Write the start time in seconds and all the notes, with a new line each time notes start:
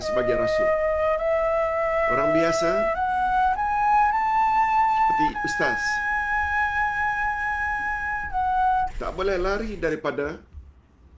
0.00 D#5
1.17 E5
2.94 F#5
3.55 G#5
4.12 A5
5.33 G#5
8.30 F#5